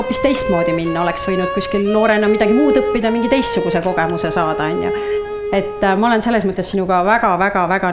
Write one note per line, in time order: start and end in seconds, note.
0.00 0.80 C5
0.84 1.84 C#5
1.84 2.24 D#5
2.24 3.02 G#4
3.02 3.82 A#4
3.86 6.26 G#4